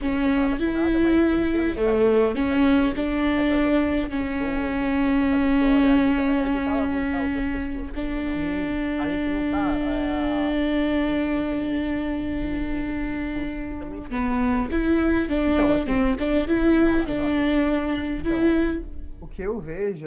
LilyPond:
\new Staff \with { instrumentName = "viola" } { \time 4/4 \tempo 4 = 102 cis'4 e'2 a4 | cis'4 d'2 cis'4~ | cis'1~ | cis'4. d'2~ d'8~ |
d'1~ | d'1 | b4 e'4 d'4 c'8 d'8 | e'4 d'2 e'4 | }